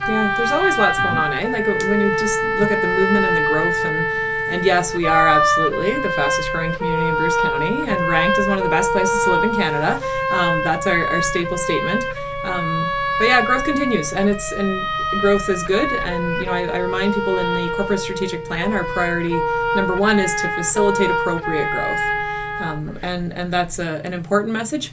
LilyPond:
\new Staff \with { instrumentName = "oboe" } { \time 4/4 \tempo 4 = 84 g'2 a'2~ | a'2. d''4 | c''4. ais'4. c''4 | ais'2 c''4 cis''4 |
c''4 cis''2. | dis''2 cis''8 b'8 ais'4~ | ais'2 b'4 ais'4 | gis'4 ais'4 gis'2 | }